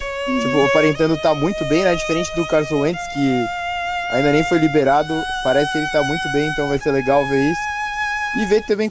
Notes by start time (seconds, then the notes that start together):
0.00 C#5
0.94 D#5
2.93 F5
4.84 F#5
6.80 G#5